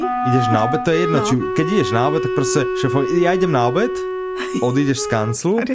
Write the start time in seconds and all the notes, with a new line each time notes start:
0.00 B3
0.89 G#4
1.37 F#4
4.93 G#4